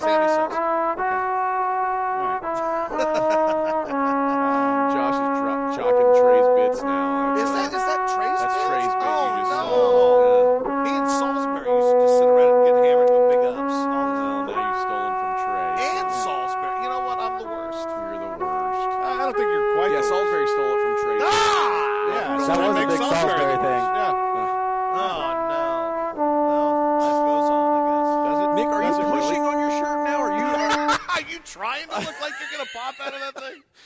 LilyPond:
\new Staff \with { instrumentName = "trombone" } { \time 4/4 \tempo 4 = 62 dis'8 e'8 fis'4. e'8 dis'4 | cis'2 b4 cis'4 | fis'2 b4 cis'4 | b2 cis'4 fis'4~ |
fis'2 e'4 fis'4 | gis'2. cis'4 | fis'2 e'4 d'4~ | d'1 | }